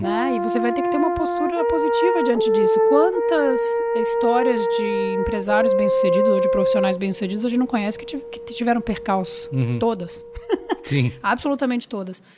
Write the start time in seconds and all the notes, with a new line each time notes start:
0.01 F4
1.56 A#4
2.35 A4
3.12 A#4
5.47 C5
7.01 A#4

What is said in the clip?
né? E você vai ter que ter uma postura positiva diante disso. Quantas histórias de empresários bem-sucedidos ou de profissionais bem-sucedidos a gente não conhece que, que tiveram percalços? Uhum. Todas. Sim. Absolutamente todas.